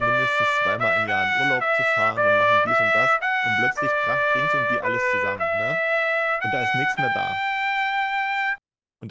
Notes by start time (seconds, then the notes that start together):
0.00 D5
0.79 E5
1.07 F#5
1.60 E5
2.16 D5
2.66 E5
3.21 F#5
3.76 D5
4.82 B4
5.39 E5
6.40 F#5
6.96 G5